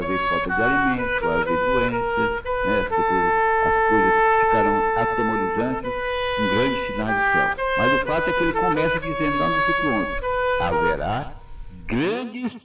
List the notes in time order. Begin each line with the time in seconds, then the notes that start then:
0.00 C#5
0.48 F#4
0.97 B4
1.21 A#4
1.45 B4
1.91 A#4
2.44 B4
2.90 A4
5.83 B4
7.06 G4
7.57 C5
8.05 B4
8.53 A4
8.75 B4
9.01 C#5
10.22 B4
10.70 A#4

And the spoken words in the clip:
haver falta de alimento, vai haver doença, né? as pessoas, as coisas ficarão atemorizantes, um grande sinal do céu. Mas o fato é que ele começa dizendo lá no versículo 11: haverá grandes